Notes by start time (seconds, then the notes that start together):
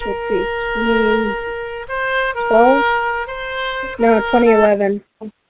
0.00 A#4
1.88 C5
2.34 A#4
3.27 C5
3.98 A#4
4.45 A4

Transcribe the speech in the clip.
let's see, 2012? No, 2011.